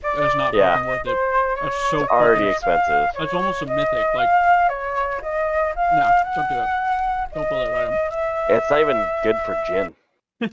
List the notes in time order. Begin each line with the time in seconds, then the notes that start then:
0.03 D5
0.52 D#5
1.05 C5
1.56 C#5
2.08 D#5
2.61 F5
3.14 C#5
3.66 D#5
4.18 F5
4.69 C#5
5.22 D#5
5.75 F5
6.23 F#5
7.31 D#5
8.10 E5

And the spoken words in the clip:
That's not Yeah. fucking worth it. That's so It's already fucking expensive. That's almost a mythic. Like, nah, don't do it. Don't build that item. It's not even good for Jhin.